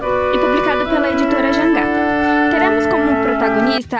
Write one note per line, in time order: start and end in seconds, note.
0.00 0.85 B3
0.00 0.84 F#4
0.00 1.27 B4
0.00 0.85 D5
0.84 1.70 C#4
0.84 2.11 E4
0.84 1.69 E5
1.27 3.38 A4
1.70 2.55 D4
1.70 2.54 F#5
2.14 2.95 D4
2.54 3.78 A3
2.54 3.78 E5
2.95 3.78 C#4
3.39 3.78 G4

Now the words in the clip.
e publicado pela editora Jangada. Teremos como protagonista